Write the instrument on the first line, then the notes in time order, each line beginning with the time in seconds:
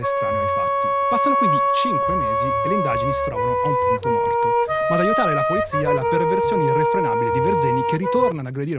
saxophone
0.00 C#5
3.33 B4
4.02 A#4
4.67 D#5
5.69 C#5
5.84 B4
5.99 A#4
8.01 B4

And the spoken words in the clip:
estraneo ai fatti. Passano quindi cinque mesi e le indagini si trovano a un punto morto. Ma ad aiutare la polizia è la perversione irrefrenabile di Verzeni che ritorna ad aggredire